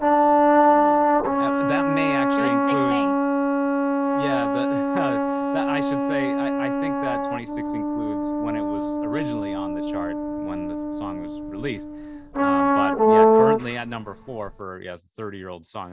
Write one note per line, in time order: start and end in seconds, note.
0.00 1.24 D4
1.25 7.41 C#4
7.41 12.35 D4
12.35 12.96 C#4
12.96 13.58 A3